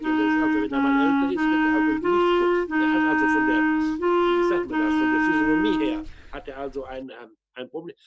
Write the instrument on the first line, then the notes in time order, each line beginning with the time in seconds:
clarinet
0.00 D#4
0.67 C#4
1.33 D#4
2.00 F4
2.67 D#4
3.98 F4
4.69 D#4